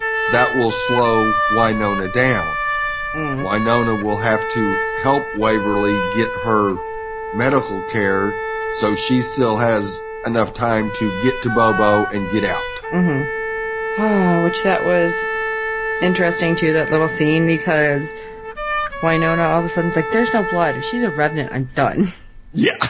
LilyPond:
\new Staff \with { instrumentName = "oboe" } { \time 4/4 \tempo 4 = 89 a'4 b'8 d''4 cis''8 d''4~ | d''4 cis''4 a'2 | b'2 a'2~ | a'1 |
b'4 fis'4 b'4 a'4~ | a'1~ | a'2.~ a'8 d''8 | cis''4 a'2. | }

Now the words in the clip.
that will slow Wynonna down. Mm. Wynonna will have to help Waverly get her medical care so she still has enough time to get to Bobo and get out. hmm Ah, Ah, which that was interesting too, that little scene because Wynonna all of a sudden's like, there's no blood. If she's a revenant, I'm done. Yeah.